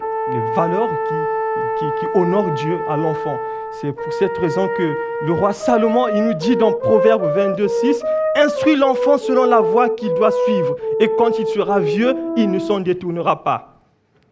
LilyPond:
\new Staff \with { instrumentName = "horn" } { \time 4/4 \tempo 4 = 150 a'1~ | a'1~ | a'2 ais'2~ | ais'2 dis''2 |
ais'4 c''4 d''4 ais'4 | dis''4 d''8 c''8 b'4 a'4~ | a'4 b'2 a'4~ | a'4 gis'4 e'2 | }